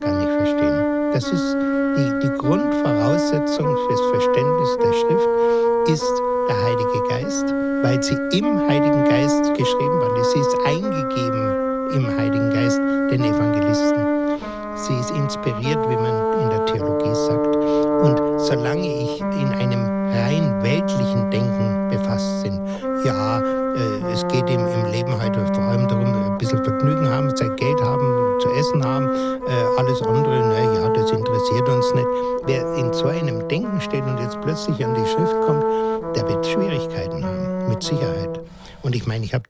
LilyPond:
\new Staff \with { instrumentName = "bassoon" } { \time 4/4 \tempo 4 = 50 d'4 cis'4 d'4 b4 | ais4 b4 cis'4 d'4 | b4 c'4 cis'4 d'4 | gis4 a4 d2 |
g2. c'4 | f4 g4 c'4 b4 | c'8 b8 a4 b4 e4 | gis4 a4 e4 fis8 e8 | }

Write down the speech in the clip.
gar nicht verstehen. Das ist die, die Grundvoraussetzung fürs Verständnis der Schrift ist der Heilige Geist, weil sie im Heiligen Geist geschrieben worden Sie ist eingegeben im Heiligen Geist den Evangelisten. Sie ist inspiriert, wie man in der Theologie sagt. Und solange ich in einem rein weltlichen Denken befasst bin, ja, äh, es geht im, im Leben halt vor allem darum, ein bisschen Vergnügen haben, Zeit Geld haben, zu essen haben, äh, alles andere, na ja, das interessiert uns nicht. Wer in so einem Denken steht und jetzt plötzlich an die Schrift kommt, der wird Schwierigkeiten haben, mit Sicherheit. Und ich meine, ich habe